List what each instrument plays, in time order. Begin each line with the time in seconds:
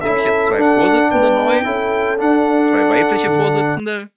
0.00 tuba C#4, trombone E4, horn A4, trumpet E5
0.56 tuba D4, trombone D4, trumpet F#5
1.10 tuba B3, horn B4, trumpet G5
1.63 tuba C#4, trombone E4, horn A4
2.18 trombone D4, tuba D4, trumpet F#5
3.26 tuba D3